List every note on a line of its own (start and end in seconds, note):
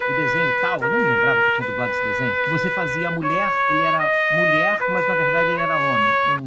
0.00 0.79 B4
0.81 1.60 A#4
1.60 3.20 B4
3.22 3.99 C#5
3.99 4.79 D#5
4.80 5.57 B4
5.57 6.37 C#5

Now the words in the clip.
o desenho tal? Eu nem me lembrava que eu tinha dublado esse desenho. Que você fazia a mulher, ele era mulher, mas na verdade ele era homem. Eu não